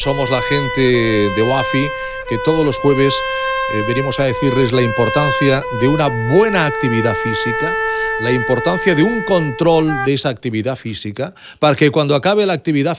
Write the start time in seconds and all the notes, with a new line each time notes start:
0.02 B4
0.93 C5
2.25 B4
2.70 C5
4.26 B4
4.71 C5
5.60 B4
6.04 A4
9.86 G4